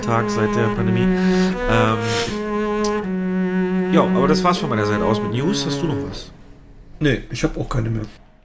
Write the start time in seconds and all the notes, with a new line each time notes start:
0.00 G#3
0.76 F#3
1.52 B3
1.88 A#3
2.29 G#3
3.03 F#3
4.58 G#3
5.33 C#3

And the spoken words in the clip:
Tag seit der Pandemie. Ähm, ja, aber das war's von meiner Seite aus mit News. Hast du noch was? Nee, ich habe auch keine mehr.